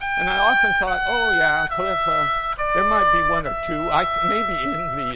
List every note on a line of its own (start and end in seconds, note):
0.00 0.86 G5
0.86 1.69 F#5
1.69 2.55 E5
2.58 3.43 D5
3.44 5.14 E5